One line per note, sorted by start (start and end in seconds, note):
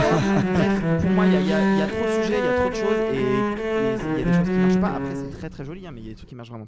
0.00 0.20 A3
0.20 0.42 G3
0.42 0.59 F#3
0.59 0.80 G3
0.81 1.02 E3
1.04 1.46 F#3
1.46 1.89 G3
1.90 2.31 A3
2.31 2.71 B3
2.71 3.14 A3
3.18 3.57 G#3
3.57 3.99 A3
4.01 4.22 D#3
4.24 4.44 F3
4.44 4.87 F#3
4.88 5.31 C#3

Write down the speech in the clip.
Bref, pour moi, il y a, y a- il y a trop de sujets, il y a trop de choses, et il y a des choses qui marchent pas. Après, c'est très très joli, hein, mais il y a des trucs qui marchent vraiment